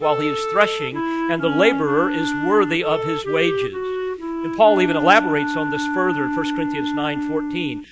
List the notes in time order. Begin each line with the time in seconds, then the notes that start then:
0.00 A4
0.92 E4
1.38 C#4
1.84 D4
2.79 A4
3.23 G4
3.70 F#4
4.17 E4
4.62 D4